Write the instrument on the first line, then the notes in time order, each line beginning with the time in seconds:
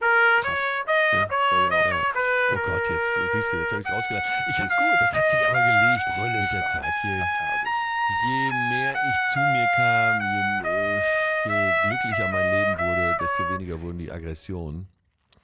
trumpet
0.01 A#4
0.43 C#5
0.86 D#5
1.30 C#5
1.70 D#5
1.91 C#5
2.15 B4
2.55 A#4
3.84 F#5
4.69 F5
5.13 D#5
5.53 F5
5.96 F#5
6.82 G#5
7.65 A#5
8.50 G#5
8.94 F#5
9.35 F5
10.20 F#5
10.63 D#5
11.48 E5
11.90 F#5
12.12 E5
12.32 D#5
12.77 E5
13.18 C#5